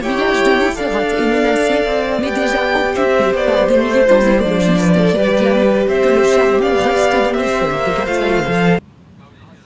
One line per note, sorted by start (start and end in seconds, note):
0.00 0.76 E4
0.00 0.73 G4
0.00 0.74 C#5
0.00 0.75 G5
0.75 1.85 D4
0.75 2.21 A4
0.75 2.95 D5
0.75 2.22 F5
1.85 2.21 C4
2.21 2.94 B3
2.21 4.04 G4
2.21 2.96 G5
2.95 3.33 C4
2.95 4.77 C5
2.95 3.32 E5
3.33 3.70 B3
3.33 3.68 D5
3.68 4.08 A3
3.68 4.40 C5
4.05 4.43 G3
4.05 4.22 F4
4.22 4.41 E4
4.40 5.15 F3
4.40 5.15 D4
4.40 5.86 D5
4.77 4.96 B4
4.98 5.15 A4
5.15 5.87 G3
5.15 8.07 G4
5.15 5.87 B4
5.87 6.60 C4
5.87 6.61 C5
5.87 6.61 E5
6.61 7.34 B3
6.61 7.34 D5
6.61 7.33 F5
7.33 7.70 C4
7.33 8.79 C5
7.33 8.06 E5
7.70 8.07 A#3
8.06 8.43 A3
8.06 8.44 F4
8.06 8.79 F5
8.45 8.79 F3
8.45 8.79 A4